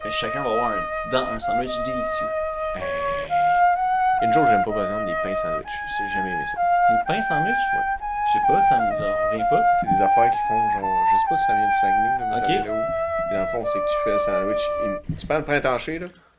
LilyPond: \new Staff \with { instrumentName = "flute" } { \time 4/4 \tempo 4 = 128 dis''2. f''8 dis''8~ | dis''2 cis''4 f''4 | fis''4 f''4 dis''2 | gis''2 f''4 g''4~ |
g''4 gis''4 g''8. f''16 dis''4 | f''4 g''4 gis''4 a''4 | g''2 fis''4 e''4~ | e''4 d''2. | }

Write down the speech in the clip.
ben, chacun va avoir un, dans un sandwich délicieux. Hey. Il y a une chose que j'aime pas, par exemple, des pains sandwich. J'ai jamais aimé ça. Les pains sandwich? Ouais. Je sais pas, ça me revient pas. C'est des affaires qui font genre. Je sais pas si ça vient du Saguenay, là, mais ça vient de où? Puis dans le fond, c'est que tu fais le sandwich. Tu prends le pain tanché, là.